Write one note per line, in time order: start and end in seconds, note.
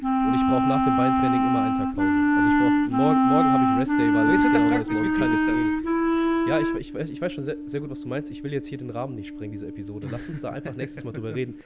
0.00 1.94 C4
1.95 2.89 D4
2.89 3.85 C4
3.85 4.82 D4
4.85 5.82 D#4
5.82 6.79 E4
6.79 11.61 D4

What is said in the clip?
Und ich brauche nach dem Beintraining immer einen Tag Pause. Also ich brauche, morgen, morgen habe ich Restday, weil ich genau weiß, morgen ist das? Training. Ja, ich, ich, weiß, ich weiß schon sehr, sehr, gut, was du meinst. Ich will jetzt hier den Rahmen nicht sprengen, diese Episode. Lass uns da einfach nächstes Mal drüber reden.